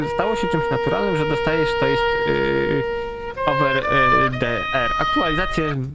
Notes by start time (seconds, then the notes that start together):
0.00 A#4
3.35 C5
3.82 D5
4.32 D#5